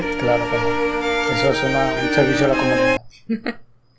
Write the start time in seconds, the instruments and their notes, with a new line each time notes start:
0.00 cello A#3, viola D4, violin A#4
1.00 violin F5
1.48 cello D#4, viola D#4, violin G5
2.00 cello D4
2.49 cello C4, violin C5 G#5